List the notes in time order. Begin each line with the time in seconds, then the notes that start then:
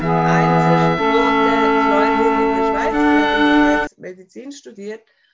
0.00 E3 B3 G#4 E5
0.96 A3 C#4 A4
2.91 D4 F#5